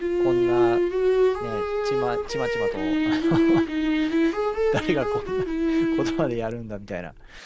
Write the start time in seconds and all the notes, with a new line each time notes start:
0.00 F4
0.90 F#4
1.34 G#4
2.29 A#4
2.76 D#4
3.21 E4
3.68 D#4
4.10 E4
4.32 G#4
4.55 A4
4.79 D#4
5.01 G#4
5.26 F#4
5.45 E4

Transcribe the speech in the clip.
こんな、ね、ちま、ちまちまと、誰がこんな言葉でやるんだみたいな。